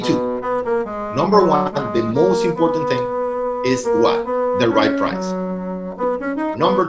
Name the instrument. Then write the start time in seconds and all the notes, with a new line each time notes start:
bassoon
0.00 B2
0.41 B3
0.64 A#3
0.85 G#3
1.31 F#3
1.71 G#3
2.14 A#3
2.54 B3
3.83 A#3
4.24 B3
4.69 C#4
5.10 F#3
5.97 B3
6.19 C#4
6.35 D#4
6.59 B3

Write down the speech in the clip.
two. Number one, the most important thing is what? The right price. Number